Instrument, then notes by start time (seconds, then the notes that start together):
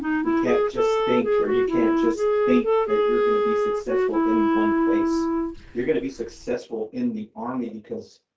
clarinet
0.00 D#4
0.23 E4
0.45 G#4
0.75 A4
1.23 G#4
1.45 F#4
1.67 E4
2.15 G#4
2.63 A4
2.86 G#4
3.86 F#4
4.10 E4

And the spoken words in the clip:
we can't just think, or you can't just think that you're going to be successful in one place. You're going to be successful in the Army because